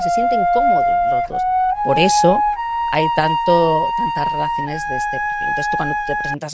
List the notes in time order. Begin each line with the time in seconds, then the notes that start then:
0.00 F5
1.29 F#5
1.71 G#5
2.55 A#5
4.66 G#5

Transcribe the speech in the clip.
se sienten cómodos los dos. Por eso hay tanto, tantas relaciones de este perfil. Entonces tú cuando te presentas